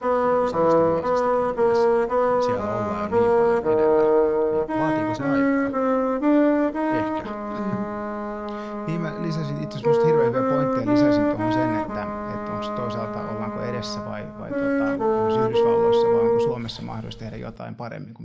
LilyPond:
\new Staff \with { instrumentName = "bassoon" } { \time 4/4 \tempo 4 = 116 b4 e4 b4 ais4 | b4 gis4 ais4 dis4~ | dis4 dis'4 cis'4 c'4 | d'4 dis'4 gis2~ |
gis2. ais4 | c'4 d'4 dis'4 gis4~ | gis1 | cis'4 a4 ais2 | }